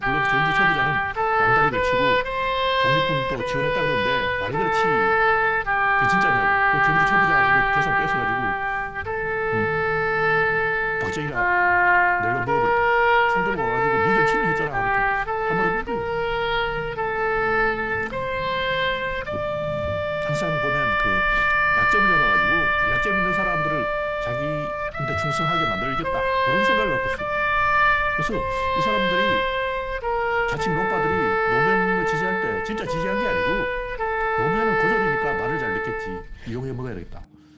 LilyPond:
\new Staff \with { instrumentName = "oboe" } { \time 4/4 \tempo 4 = 53 g'4 a'8 b'8 c''4 b'4 | a'4 g'2. | a'2 f'4 ais'4 | a'4 g'8 a'8 ais'4 a'4 |
c''4 d''2.~ | d''2 e''4 c''4 | d''4 c''4. ais'8 a'4~ | a'4 b'4 a'2 | }